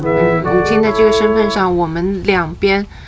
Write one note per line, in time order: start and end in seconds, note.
0.00 0.40 E3
0.00 0.41 B3
0.00 0.41 G#4
0.00 0.44 E5
0.40 0.60 F#3
0.40 0.83 F#4
0.40 1.61 A4
0.40 0.84 D5
0.61 0.81 G#3
0.81 1.61 A3
0.81 1.64 E4
0.81 1.65 C#5